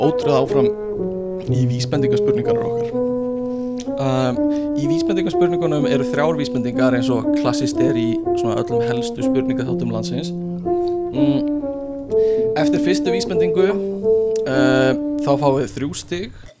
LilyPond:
\new Staff \with { instrumentName = "tuba" } { \time 4/4 \tempo 4 = 124 b8 ais8 gis4 fis4 b,4 | gis4 ais4 b2 | cis'4 d'4 e'4 f'4 | b2 c'4 d'4 |
e'4 f'4 ais4 c'4 | f2 f'4 d'4 | cis'4 a4 d'4 ais8 a8 | g4 a4 d'2 | }